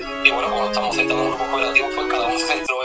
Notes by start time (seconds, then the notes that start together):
0.00 C#4 G#4 C#5 E5
0.42 G#3 C5 D#5
0.88 C#3 E4 G#4 C#5
1.34 C#4 G#4 C#5 E5
1.78 D#4 F#4 F#5
2.03 B4
2.23 E4 G#5
2.46 D#4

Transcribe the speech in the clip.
y bueno, como estamos centrados en grupos cooperativos, pues cada uno se centró